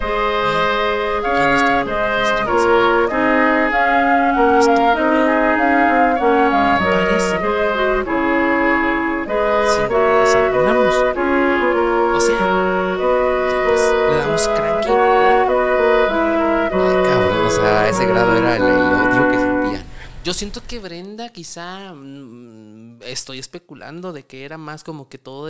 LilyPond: <<
  \new Staff \with { instrumentName = "flute" } { \time 4/4 \tempo 4 = 97 dis''2 f''4 dis''4 | cis''4 dis''4 f''4 fis''8 f''8 | dis''4 f''4 fis''8 f''8 dis''4~ | dis''4 cis''2 dis''4 |
e''4 dis''4 cis''2~ | cis''4 dis''2 e''4 | fis''4 dis''4 e''4 dis''4 | cis''2 b'2 | }
  \new Staff \with { instrumentName = "oboe" } { \time 4/4 c''2 cis''4 c''4 | ais'4 gis'2 ais'4~ | ais'8 gis'4. cis''2 | c''4 gis'2 b'4 |
cis''4 b'4 gis'4 ais'4~ | ais'4 b'2. | cis''4 b'4. ais'8 b'4~ | b'4 ais'4 fis'2 | }
  \new Staff \with { instrumentName = "clarinet" } { \time 4/4 gis'1 | f'4 dis'4 cis'2 | dis'2 cis'4 ais'4 | gis'8 fis'8 e'2 gis'4 |
fis'2 f'2 | fis'2. gis'4 | fis'2 e'4 fis'4 | gis'4 fis'8 e'8 d'2 | }
  \new Staff \with { instrumentName = "bassoon" } { \time 4/4 gis2 cis'4 gis4 | ais4 c'4 cis'4 ais4 | c'4 cis'8 c'8 ais8 gis8 fis4 | gis4 cis2 gis4 |
ais4 b4 cis'8. b16 ais4 | fis4 b4 ais4 gis4 | ais4 b8 ais8 gis4 fis4 | e4 fis4 b,2 | }
>>